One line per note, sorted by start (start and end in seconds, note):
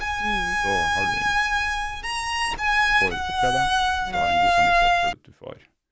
0.00 2.02 G#5
2.02 2.54 A#5
2.58 3.09 G#5
3.10 4.12 F#5
4.12 5.13 F5